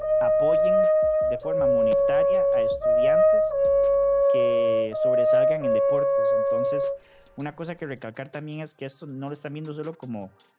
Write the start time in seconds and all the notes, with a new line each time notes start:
0.00 D#5
1.41 C#5
2.81 D#5
3.50 C#5
4.91 D#5
5.60 C#5